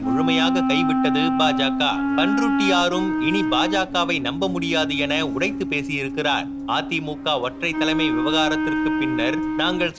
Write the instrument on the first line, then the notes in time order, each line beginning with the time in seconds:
clarinet
0.00 C4
1.90 C#4
2.88 D#4
3.83 C#4
7.70 D#4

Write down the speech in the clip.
முழுமையாக கைவிட்டது பாஜக. பன்ருட்டியாரும் இனி பாஜகவை நம்ப முடியாது என உடைத்து பேசியிருக்கிறார். அதிமுக ஒற்றை தலைமை விவகாரத்திற்கு பின்னர் நாங்கள்